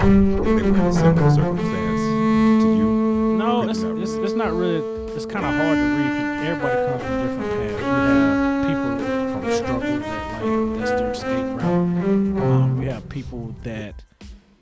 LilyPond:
\new Staff \with { instrumentName = "double bass" } { \time 4/4 \tempo 4 = 150 g4 a8 g8 f8 e8 d8 f8 | a1~ | a1~ | a4. d'2~ d'8~ |
d'8 b4 c'4 gis4 cis'8~ | cis'2~ cis'8 c'4 ais8 | c'8 d'8 dis'4 a4 b4 | c'4 f4 g4 c4 | }